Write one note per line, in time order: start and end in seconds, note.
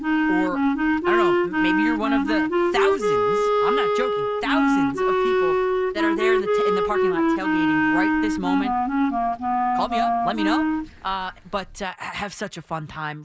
0.00 0.49 D#4
0.51 0.75 C#4
0.75 0.99 D#4
1.01 1.49 F4
1.49 1.98 D#4
2.01 2.24 C#4
2.24 2.48 D#4
2.49 2.73 F4
2.73 2.97 G4
2.98 4.44 G#4
4.44 4.93 C#4
4.94 5.92 F#4
5.95 6.16 E4
6.16 6.41 F#4
6.42 6.90 G#4
6.90 7.13 F#4
7.13 7.37 E4
7.40 8.38 D#4
8.40 8.62 C#4
8.62 8.87 B3
8.87 9.10 C#4
9.10 9.35 A#3
9.38 9.87 B3
9.87 10.33 A#3
10.33 10.82 D#4